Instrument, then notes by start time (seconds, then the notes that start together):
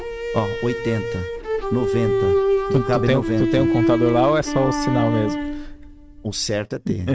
viola
0.00 A#4
1.44 A4
1.61 G4
3.21 E4
4.44 D4